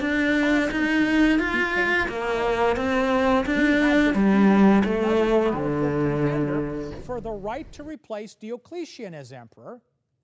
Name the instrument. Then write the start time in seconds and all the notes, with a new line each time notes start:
cello
0.00 D4
0.71 D#4
1.39 F4
2.08 A#3
2.76 C4
3.45 D4
4.14 G3
4.84 A3
5.53 D3